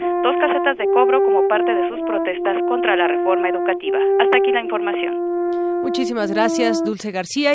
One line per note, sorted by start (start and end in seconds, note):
0.00 0.76 F4
0.79 1.52 G4
1.52 1.91 F4
1.92 2.30 E4
2.31 3.82 F4
3.82 4.59 G4
4.62 6.16 F4
6.18 6.93 E4